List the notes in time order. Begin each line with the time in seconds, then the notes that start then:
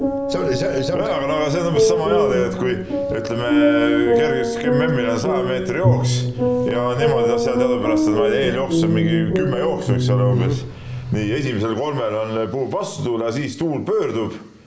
0.00 C#4
1.73 A3
2.04 G#3
2.31 F#3
2.89 C#4
3.47 D4
4.06 A#3
4.64 B3
5.22 F#3
5.83 B2
6.38 B3
6.98 A#3
7.53 B3
7.83 D#4
8.11 G#3
8.41 F#3
8.68 E3
9.31 F#3
9.87 B2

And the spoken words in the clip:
see on, see, see on. aga no aga see on umbes sama hea tegelikult, kui ütleme, kergejõustik MM-il on saja meetri jooks ja niimoodi, noh, seal teadupärast on, ma ei tea, eeljooks on mingi kümme jooksu, eks ole, umbes mm. -hmm. nii, esimesel kolmel on, puhub vastutuul ja siis tuul pöördub